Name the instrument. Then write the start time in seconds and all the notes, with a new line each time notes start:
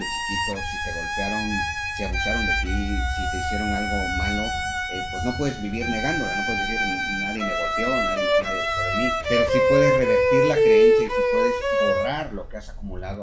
violin
0.00 A#5
0.55 G#5
2.12 G5
2.65 F#5
5.79 G5
7.39 E5
8.16 D5
8.44 E5
9.24 D5
9.48 C5
10.01 B4
10.53 A4
11.09 B4
11.61 C#5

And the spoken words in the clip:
de chiquito, si te golpearon, si abusaron de ti, si te hicieron algo malo, eh, pues no puedes vivir negándola, no puedes decir nadie me golpeó, nadie, nadie abusó de mí, pero sí puedes revertir la creencia y sí puedes borrar lo que has acumulado